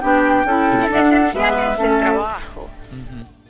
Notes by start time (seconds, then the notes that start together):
0.00 B3 D4 G4 G5
0.44 C#4 E4 A4
0.90 D4 F#5
1.33 G#3 B3 B4 E5
1.76 A3 C#4 A4